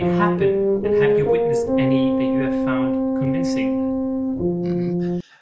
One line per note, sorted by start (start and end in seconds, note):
0.00 0.39 F3
0.39 0.80 G3
0.83 1.24 G#3
1.25 1.66 A#3
1.66 4.37 C4
4.39 5.20 F3